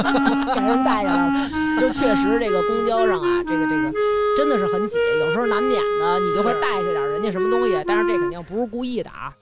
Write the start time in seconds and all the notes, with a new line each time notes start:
0.00 C#4
0.52 C4
0.99 C#4
1.48 D#4
1.92 C#4
2.43 G#4
2.93 F#4
3.19 F4
3.43 D#4
3.91 G#4
4.90 A#4
5.40 G#4
7.32 F#4
7.83 F4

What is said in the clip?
给人带下来了。就确实这个公交上啊，这个这个真的是很挤，有时候难免的你就会带下点人家什么东西，但是这肯定不是故意的啊。